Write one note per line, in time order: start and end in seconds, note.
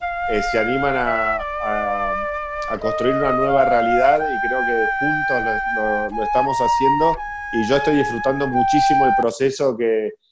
0.01 1.05 F5
1.05 1.38 E5
1.38 2.77 D5
2.80 3.48 D#5
3.48 4.17 F5
4.18 6.10 G5
6.11 6.46 G#5
6.46 7.16 A#5
7.16 8.53 G#5
8.53 9.23 G5